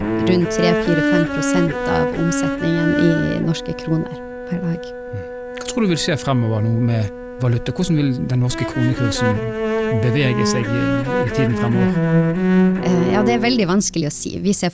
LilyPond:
\new Staff \with { instrumentName = "cello" } { \time 4/4 \tempo 4 = 141 a,4 a4 d'4 cis'4 | b4 cis'4 d'2 | b1~ | b1~ |
b1 | e'8 dis'8 cis'8 b8 a2 | gis4 cis'4 b8 a8 gis8 fis8 | e4 fis4 b,2 | }